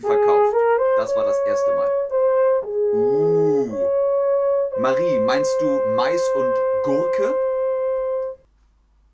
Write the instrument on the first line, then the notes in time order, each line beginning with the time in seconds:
horn
0.03 G#4
0.52 A#4
0.78 C5
1.05 C#5
2.10 C5
2.63 G#4
3.69 C#5
4.71 C5